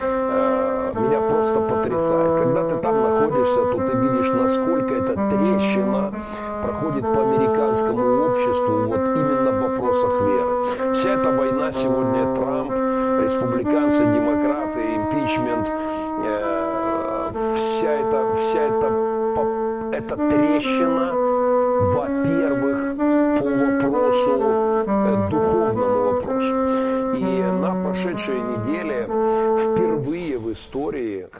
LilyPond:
\new Staff \with { instrumentName = "bassoon" } { \time 4/4 \tempo 4 = 64 c'4 a4 e4 a8 b8 | c'4. g4 gis4 a8~ | a8 b4 c'4 b4 c'8~ | c'8 c4 c'4 d'4 dis'8~ |
dis'4. e'4 a4.~ | a4. d'8 c'8 b4 cis'8~ | cis'8 d'8 cis'8 b8 a8 g8 a8 b8 | c'4 fis4 gis4 a4 | }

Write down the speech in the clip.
э, меня просто потрясает. Когда ты там находишься, то ты видишь, насколько эта трещина проходит по американскому обществу вот именно в вопросах веры. Вся эта война сегодня Трамп, республиканцы, демократы, импичмент, э, вся эта, вся эта, эта трещина, во-первых, по вопросу духовному вопросу. И на прошедшей неделе впервые в истории